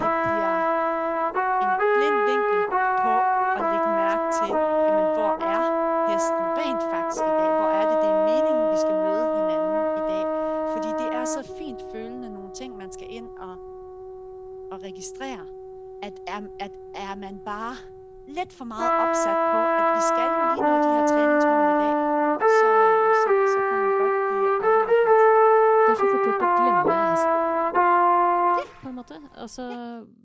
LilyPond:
\new Staff \with { instrumentName = "trombone" } { \time 4/4 \tempo 4 = 67 e'4. fis'8 gis'4 fis'4 | e'4 dis'4 e'2 | dis'1~ | dis'8. fis'2.~ fis'16~ |
fis'1~ | fis'4 e'2 d'4~ | d'4 a'4 g'4. a'16 ais'16 | a'4 g'8 f'8 e'4 f'4 | }